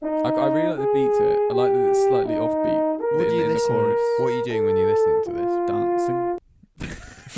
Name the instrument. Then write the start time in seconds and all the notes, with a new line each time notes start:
horn
0.02 D#4
0.76 G#4
1.51 G4
2.25 D#4
2.99 A#4
4.50 A4
5.25 F4